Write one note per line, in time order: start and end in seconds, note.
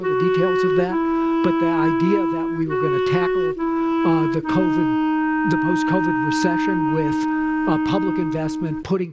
0.00 0.87 F#4
0.87 2.64 E4
2.66 3.54 F#4
3.54 4.40 E4
4.40 8.82 D#4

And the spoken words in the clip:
of the details of that. But the idea that we were going to tackle uh, the COVID, the post-COVID recession with uh, public investment, putting